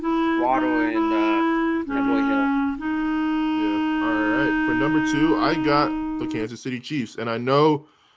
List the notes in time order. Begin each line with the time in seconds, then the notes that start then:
0.00 E4
0.49 D#4
0.92 E4
1.85 C#4
2.78 D#4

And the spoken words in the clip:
Waddle and uh that boy Hill. Yeah. All right. For number two, I got the Kansas City Chiefs, and I know